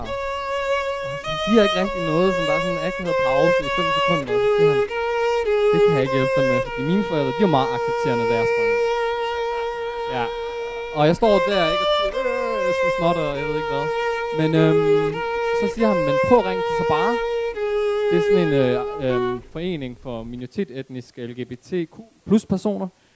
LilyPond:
\new Staff \with { instrumentName = "violin" } { \time 4/4 \tempo 4 = 99 cis''2 dis''4 cis''4~ | cis''4 c''4 cis''4 gis'4 | ais'4 gis'4 c''4 ais'4~ | ais'1~ |
ais'2~ ais'8 c''8 d''4 | c''2 ais'2 | gis'4 ais'4 c''4 ais'4~ | ais'4 gis'2~ gis'8 fis'8 | }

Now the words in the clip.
Og, og altså, han siger ikke rigtig noget, så der er sådan en akavet pause i 5 sekunder, og så siger han, det kan jeg ikke hjælpe dig med, fordi mine forældre, de var meget accepterende, da jeg sprang ud. Ja. Og jeg står der, ikke, og siger, øh, snotter, og jeg ved ikke hvad. Men øhm, så siger han, men prøv at ringe til Sabara. Det er sådan en øh, øh, forening for minoritetetniske LGBTQ plus personer.